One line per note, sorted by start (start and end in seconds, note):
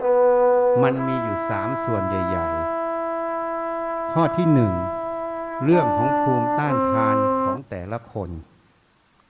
0.00 0.95 B3
0.96 5.70 E4
5.70 6.65 D4
6.67 7.58 C4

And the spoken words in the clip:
มันมีอยู่สามส่วนใหญ่ๆ ข้อที่หนึ่งเรื่องของภูมิต้านทานของแต่ละคน